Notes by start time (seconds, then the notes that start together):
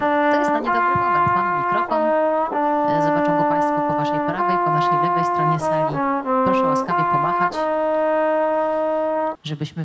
0.00 D4
0.66 F4
1.88 D#4
2.52 D4
4.37 F4
5.60 D#4
5.93 C#4
6.23 C4
6.89 F4
7.52 D#4